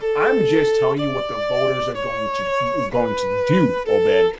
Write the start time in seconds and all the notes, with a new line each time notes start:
0.00 A4
0.98 D5
1.94 C#5
2.93 B4
3.85 A4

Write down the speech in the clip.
I'm just telling you what the voters are going to going to do, Obed.